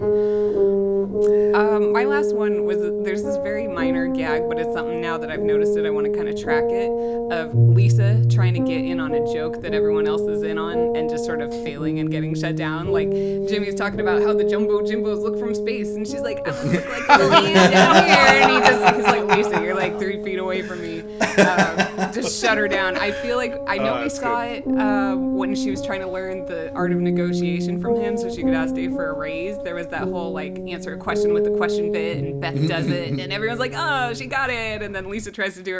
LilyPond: \new Staff \with { instrumentName = "tuba" } { \time 4/4 \tempo 4 = 56 gis8 g8 gis2 cis'8 c'8 | ais4 gis4 ais4 ais,4 | c'8 ais8 gis4 ais4 dis4 | g4 gis2 cis'4 |
g4 gis2.~ | gis4 cis'2 c'4 | cis'4 f4 ais8 c'8 cis'4 | fis4 gis4 cis2 | }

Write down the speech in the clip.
Um, my last one was there's this very minor gag, but it's something now that I've noticed it. I want to kind of track it of Lisa trying to get in on a joke that everyone else is in on and just sort of failing and getting shut down. Like Jimmy's talking about how the jumbo Jimbos look from space, and she's like, "I don't look like a little hand down here," and he just he's like, "Lisa, you're like three feet away from me. Um, just shut her down." I feel like I know Oh, we saw it uh, when she was trying to learn the art of negotiation from him, so she could ask Dave for a raise. There was that whole like answer a question with the question bit, and Beth does it, and everyone's like, "Oh, she got it," and then Lisa tries to do it